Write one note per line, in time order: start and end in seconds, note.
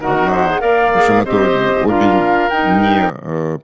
0.00 0.62 D#4
0.00 0.48 F#4
0.00 0.31 A#4
0.00 0.61 F#5
0.31 0.61 C5
0.49 0.60 G#4
0.60 1.24 A#3
0.60 0.91 A#4
0.60 1.23 D5
0.60 1.23 F5
0.94 1.25 G#4
1.24 1.86 C4
1.24 1.88 G4
1.24 1.87 C5
1.24 1.87 D#5
1.86 2.49 D4
1.86 2.50 F4
1.86 3.10 A#4
1.86 2.49 F5
2.49 3.10 D#4
2.49 3.10 G5